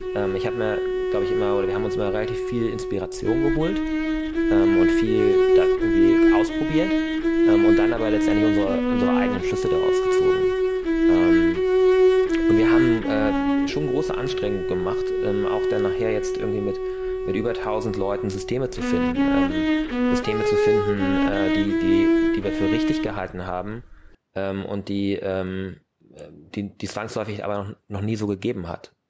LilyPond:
\new Staff \with { instrumentName = "viola" } { \time 4/4 \tempo 4 = 83 fis'1~ | fis'8 e'8 dis'4 e'4 fis'4 | e'4 dis'4 e'4 dis'4 | b4 fis'2 e'4 |
fis'4 e'4 cis'4 fis'4~ | fis'1~ | fis'2 b8 cis'8 dis'8 b8 | gis'4 cis'8 dis'8 e'4 dis'4 | }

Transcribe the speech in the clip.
Ähm, ich habe mir, glaube ich, immer, oder wir haben uns immer relativ viel Inspiration geholt ähm, und viel da irgendwie ausprobiert ähm, und dann aber letztendlich unsere, unsere eigenen Schlüsse daraus gezogen. Ähm, und wir haben äh, schon große Anstrengungen gemacht, ähm, auch dann nachher jetzt irgendwie mit, mit über 1000 Leuten Systeme zu finden. Ähm, Systeme zu finden, äh, die, die, die wir für richtig gehalten haben ähm, und die, ähm, die, die zwangsläufig aber noch, noch nie so gegeben hat,